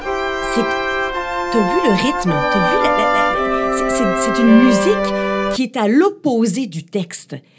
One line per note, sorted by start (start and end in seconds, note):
0.00 1.13 E4
0.00 1.14 G4
0.00 2.25 C5
0.00 1.11 G5
1.13 2.25 F4
1.13 2.25 A5
2.25 3.36 B3
2.25 3.33 D4
2.25 3.91 D5
2.25 2.80 G5
2.80 3.35 F5
3.33 4.46 C4
3.33 5.55 G4
3.33 4.47 E5
3.91 5.01 C5
4.46 5.56 G3
4.46 5.56 D5
5.01 5.56 B4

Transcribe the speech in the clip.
c'est que tu as vu le rythme, tu as vu... c'est une musique qui est à l'opposé du texte.